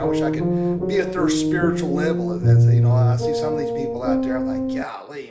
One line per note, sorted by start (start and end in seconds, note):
0.00 0.38 D#3
0.39 0.79 F3
0.80 1.17 F#3
1.17 1.57 D#3
1.61 2.41 F3
2.42 3.19 A#2
3.19 3.99 A#3
4.04 4.83 C4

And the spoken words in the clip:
I wish I could be at their spiritual level. As you know, I see some of these people out there. I'm like, golly,